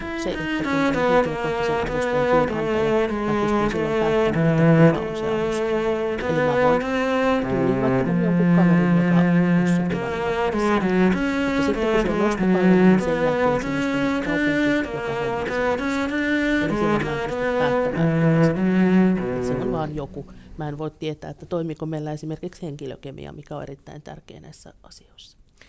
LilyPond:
\new Staff \with { instrumentName = "cello" } { \time 4/4 \tempo 4 = 97 e'8 dis'8 cis'8 b8 ais4 b4 | a4 gis4 a4 e4 | a2 b4 c'4 | c4 f2. |
ais4 gis8 fis8 cis'4 a8 gis8 | fis4 b4 cis'4 d'4 | ais4 b8 cis'8 d'4 gis8 ais8 | b4 e4 fis4 b,4 | }